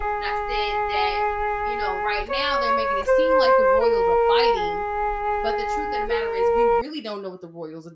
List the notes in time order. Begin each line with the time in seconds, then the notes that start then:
0.00 G#4
2.28 C#5
3.06 C5
3.80 A#4
4.56 G#4
6.08 A#4